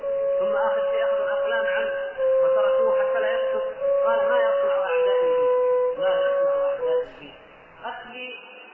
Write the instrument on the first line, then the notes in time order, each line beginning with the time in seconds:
horn
0.00 C#5
2.16 C5
3.78 C#5
4.86 B4
5.96 C#5
6.78 B4